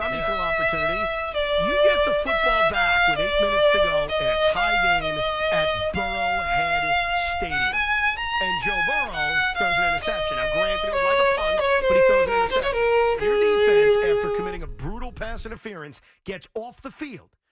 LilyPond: \new Staff \with { instrumentName = "violin" } { \time 4/4 \tempo 4 = 132 e''2. d''4~ | d''4 e''4 f''4 d''4~ | d''4 dis''4 f''4 dis''4~ | dis''4 f''2.~ |
f''8 fis''8 gis''4 ais''4 gis''4 | fis''4 f''4 dis''2 | cis''4 dis''8 cis''8 c''4 ais'8 c''16 cis''16 | ais'4 gis'2. | }